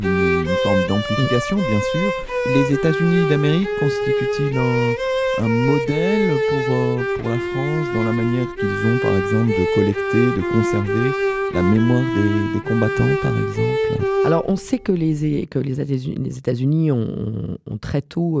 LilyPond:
\new Staff \with { instrumentName = "violin" } { \time 4/4 \tempo 4 = 133 g'4 c''4 d''4. c''8~ | c''4 b'4 g'2 | gis'2 ais'4 c''4 | ais'4 a'2~ a'8 g'8 |
f'2. g'4~ | g'4 a'4 g'4 f'4 | g'4. f'8 e'2 | g'2 a'4 g'4 | }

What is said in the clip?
une, forme d'amplification, bien sûr. Les États-Unis d'Amérique constituent-ils un, modèle pour, euh, pour la France dans la manière qu'ils ont, par exemple, de collecter, de conserver la mémoire des, combattants, par exemple? Alors on sait que les, que les États-Unis ont, très tôt...